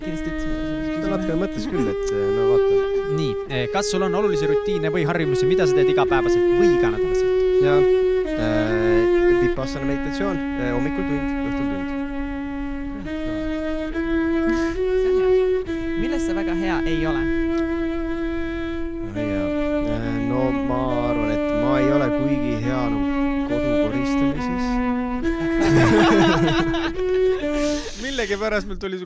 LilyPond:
\new Staff \with { instrumentName = "viola" } { \time 4/4 \tempo 4 = 69 dis'2 g'2 | gis'2 fis'4 f'4 | fis'4. dis'8 f'4 cis'4~ | cis'2. dis'4 |
e'4 fis'4 e'2~ | e'2 d'4 cis'4 | d'2 cis'4 d'8 cis'8 | b4 e'2 fis'8 d'8 | }